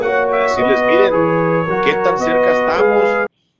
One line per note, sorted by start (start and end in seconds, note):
0.00 0.55 A#3
0.00 1.10 F#4
0.00 0.59 C#5
0.00 0.28 F#5
0.31 0.56 E5
0.56 1.12 B3
0.56 1.65 B4
0.56 1.11 D#5
1.10 1.67 E3
1.10 1.65 G#4
1.10 2.19 C#5
1.65 2.18 F#3
1.65 2.76 F#4
1.65 2.19 A#4
2.18 2.72 B3
2.18 3.27 B4
2.18 2.74 D#5
2.75 3.27 G#3
2.75 3.27 G#4
2.75 3.27 F5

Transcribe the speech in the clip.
De, decirles, miren, qué tan cerca estamos